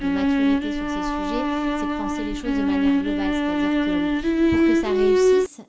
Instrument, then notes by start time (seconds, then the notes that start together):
viola
0.00 C#4
0.61 D4
2.44 C#4
3.04 D4
4.23 E4
4.85 F#4